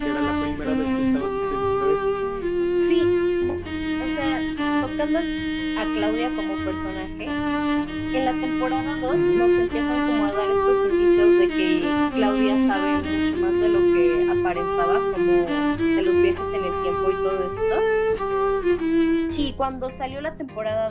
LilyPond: \new Staff \with { instrumentName = "viola" } { \time 4/4 \tempo 4 = 99 d'4 c'4 g'2 | f'2 dis'4. d'8 | dis'1 | d'4 dis'2 f'4 |
d'4 g'4 f'4 dis'8 d'8 | c'4 d'8 dis'8 f'2 | g'4 f'8 d'8 e'8 f'8 g'4~ | g'4 a'4 g'8. f'16 e'4 | }